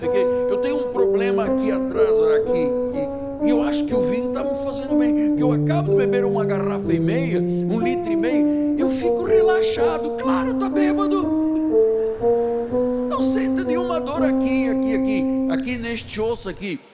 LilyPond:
\new Staff \with { instrumentName = "tuba" } { \time 4/4 \tempo 4 = 123 b2 g4 c'4 | a4 b4 cis'4 d'4 | b4 cis'4 d'4 d4 | g2 e4 f4 |
f'8 e'8 d'4 c'8 ais8 a4 | ais4 c'4 d'4 dis'4 | a4 ais4 b4 c'4 | b4 c'2. | }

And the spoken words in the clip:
de quê, eu tenho um problema aqui atrás, aqui, e, e eu acho que o vinho está me fazendo bem, que eu acabo de beber uma garrafa e meia, um litro e meio, eu fico relaxado, claro, está bêbado. Não sente nenhuma dor aqui, aqui, aqui, aqui neste osso aqui,